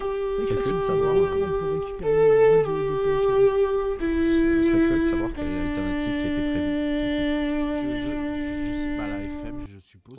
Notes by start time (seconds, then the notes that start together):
0.00 G4
2.02 A4
2.64 G4
4.00 E4
5.35 D4